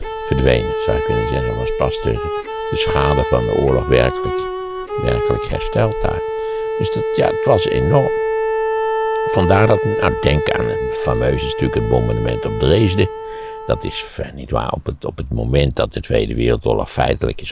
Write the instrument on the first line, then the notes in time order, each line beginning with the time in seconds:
violin
0.02 A4
2.14 G#4
2.45 A4
3.68 F#4
4.88 G#4
5.52 A4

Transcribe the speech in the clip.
verdwenen. Zou je kunnen zeggen, was pas de, de schade van de oorlog werkelijk, werkelijk hersteld daar. Dus dat, ja, het was enorm. Vandaar dat, nou denk aan het fameuze natuurlijk het bombardement op Dresden. Dat is niet waar op het, op het moment dat de Tweede Wereldoorlog feitelijk is